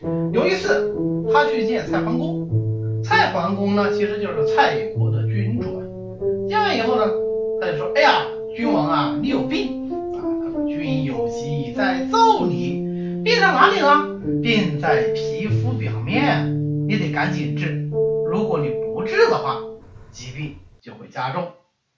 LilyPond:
\new Staff \with { instrumentName = "tuba" } { \time 4/4 \tempo 4 = 97 e8 fis8 gis8 e8 a4 e4 | a,4 fis4 gis4 a4 | a,4 fis4 g4 a4~ | a2 d'4 c'4 |
f'8 e'8 d'8 c'8 ais4 c'4 | f2 g4 d4 | a4 a,4 d2~ | d4 a2. | }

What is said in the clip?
有一次他去见蔡桓公，蔡桓公呢其实就是蔡国的君主啊。见完以后呢，他就说：“哎呀，君王啊，你有病啊。”他说：“君有疾在奏你，病在哪里呢？病在皮肤表面，你得赶紧治。”如果你不治的话，疾病就会加重